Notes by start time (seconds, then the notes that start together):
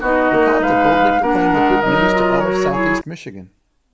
0.00 B3 D#4 F#4 D#5
0.31 A#3
0.61 G#3 B4 F5
1.21 A#3 D4 A#4 F#5
1.52 G#3
1.80 F#3 D#4 D#5
2.13 F4
2.40 F#4 C#5
2.71 E4 G#4